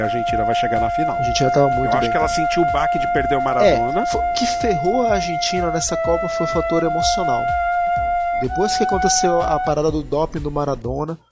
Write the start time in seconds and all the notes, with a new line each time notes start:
0.00 F5
5.86 E5
6.82 F5
8.46 F#5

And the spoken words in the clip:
a Argentina vai chegar na final. A já tava muito eu bem. acho que ela cara. sentiu o baque de perder o Maradona. É, fo- o que ferrou a Argentina nessa Copa foi o fator emocional. Depois que aconteceu a parada do doping do Maradona,